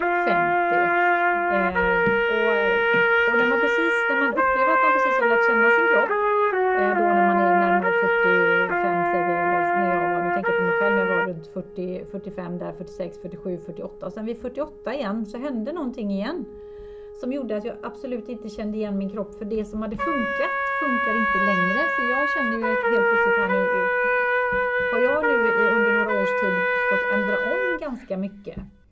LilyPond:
\new Staff \with { instrumentName = "trumpet" } { \time 4/4 \tempo 4 = 69 f'2 ais'2~ | ais'4 c''4 ais'4 gis'8 fis'8 | f'4 ais'4 f'2 | ais'4 gis'2.~ |
gis'1~ | gis'2. cis''4~ | cis''2 b'16 ais'8. b'4~ | b'4 ais'4 b'2 | }